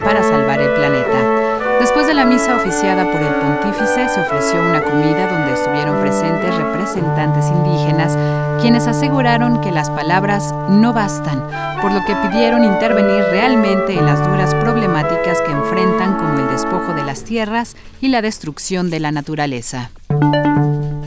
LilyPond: <<
  \new Staff \with { instrumentName = "trumpet" } { \time 4/4 \tempo 4 = 112 e''2. d''4 | e''4 fis''2 g''4 | e''4 fis''2 e''4~ | e''4 fis''2.~ |
fis''1~ | fis''4. g''8 a''4 g''8 fis''8 | e''2 d''2 | e''4 cis''4 a'2 | }
  \new Staff \with { instrumentName = "horn" } { \time 4/4 cis''4 d''4 cis''4 b'4 | a'2. b'4 | a'2 b'2 | a'1~ |
a'1~ | a'2. d''4~ | d''4 cis''4 a'2 | b'4 a'4 e'2 | }
  \new Staff \with { instrumentName = "trombone" } { \time 4/4 a'4 b'4 a'4 fis'4 | e'4 d'2. | e'4 d'2. | cis'4 d'2.~ |
d'1~ | d'4. e'8 fis'8 e'8 d'4 | b'4 a'8 g'8 fis'2 | e'2 cis'2 | }
  \new Staff \with { instrumentName = "double bass" } { \time 4/4 a4. gis8 a4 b4 | cis'4 d'4 cis'4 b4 | cis'4 d'4 b4 g4 | a4 d2.~ |
d1~ | d2 d'8 cis'8 b8 a8 | g4 a4 d2 | gis4 a2. | }
>>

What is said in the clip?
para salvar el planeta. Después de la misa oficiada por el pontífice, se ofreció una comida donde estuvieron presentes representantes indígenas, quienes aseguraron que las palabras no bastan, por lo que pidieron intervenir realmente en las duras problemáticas que enfrentan como el despojo de las tierras y la destrucción de la naturaleza.